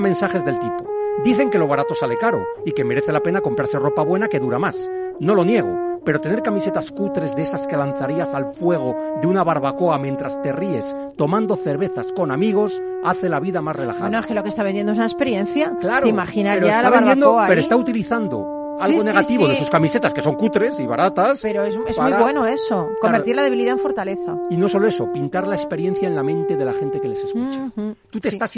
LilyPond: \new Staff \with { instrumentName = "horn" } { \time 4/4 \tempo 4 = 70 f'4 gis'4 ais'4 gis'4~ | gis'4. fis'8 f'4 dis'4 | cis'2 dis'4 cis'4~ | cis'4 fis'2. |
f'8 dis'8 f'2 e'8 d'8 | e'4 d'2.~ | d'4 a'2 g'4 | f'4. d'8 g'2 | }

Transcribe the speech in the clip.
mensajes del tipo. Dicen que lo barato sale caro y que merece la pena comprarse ropa buena que dura más. No lo niego, pero tener camisetas cutres de esas que lanzarías al fuego de una barbacoa mientras te ríes tomando cervezas con amigos hace la vida más relajada. Bueno, es que lo que está vendiendo es una experiencia. Claro, Te imaginas pero ya está la vendiendo- barbacoa pero está utilizando algo Sí, sí, negativo de sí. sus camisetas, que son cutres y baratas. Pero es, es para- muy bueno eso. Convertir la debilidad en fortaleza. Y no solo eso, pintar la experiencia en la mente de la gente que les escucha. Ujú, Tú te sí. estás